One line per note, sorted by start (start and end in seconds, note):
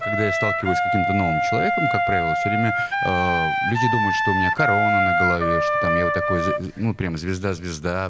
0.00 0.62 E5
0.65 2.90 F5
2.90 3.73 G5
3.74 4.57 A5
4.57 5.39 F5
5.39 6.63 D5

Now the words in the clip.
когда я сталкиваюсь с каким-то новым человеком, как правило, все время э, люди думают, что у меня корона на голове, что там я вот такой, ну прямо звезда-звезда,